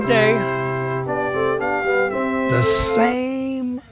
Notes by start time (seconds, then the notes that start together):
0.00 C3 E4 G4 C5
1.06 B3 D4 D5
1.32 A3 C4
1.58 B3 D4 F5
1.83 G3 B3
2.10 C4 E5
2.61 A3 A4
2.88 F5